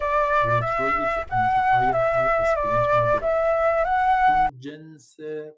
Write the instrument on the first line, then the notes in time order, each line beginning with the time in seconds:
flute
0.00 D5
0.61 E5
1.29 F#5
1.92 E5
2.55 D5
3.21 E5
3.84 F#5